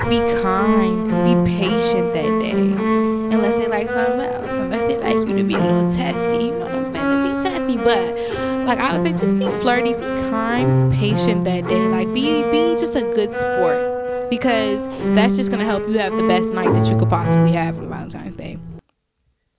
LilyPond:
\new Staff \with { instrumentName = "double bass" } { \time 4/4 \tempo 4 = 108 ais4 a4 f4 ais4 | a8 g8 a4 ais4 b4 | c'8 ais8 a8 g8 f4 ais4 | c'8 cis'4 c'8 ais4 c'4 |
f8 g8 gis8 ais8 c'4 c4 | f4 a4 ais2 | b2 c'4 g4 | gis4 a4 a,4 e4 | }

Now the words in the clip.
Be kind. Be patient that day. Unless they like something else. Unless they like you to be a little testy. You know what I'm saying? They be testy. But like I would say just be flirty, be kind, be patient that day. Like be be just a good sport. Because that's just gonna help you have the best night that you could possibly have on Valentine's Day